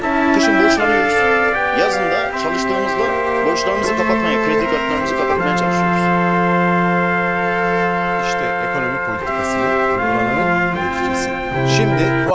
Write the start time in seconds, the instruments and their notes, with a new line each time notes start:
0.00 double bass C#4, cello E4, trumpet E5 A5
0.41 trumpet G5
0.76 double bass D4, cello A4, trumpet D5 F5
1.16 double bass C4
1.52 double bass B3, cello G4, trumpet G5
1.92 trumpet F5
2.28 double bass C4, trumpet C5 E5
3.06 double bass A#3
3.85 double bass A3, cello A4
4.60 double bass C4, cello A#4
5.00 cello G4
5.36 double bass F3, cello A4, trumpet F5
9.22 double bass C4, cello G4, trumpet E5
9.97 double bass A3, cello F4, trumpet F5
10.37 double bass F3
10.75 double bass C4, trumpet G5
11.51 double bass C3, cello E4
11.90 trumpet A#4